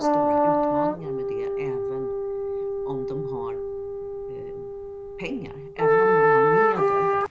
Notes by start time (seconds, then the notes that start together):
0.00 D4
0.96 G4
5.78 A4
6.77 G4